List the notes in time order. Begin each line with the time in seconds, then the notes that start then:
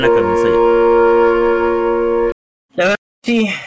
0.00 A#3 F4 A#4 C#5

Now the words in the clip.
la camisa ya. La verdad, sí,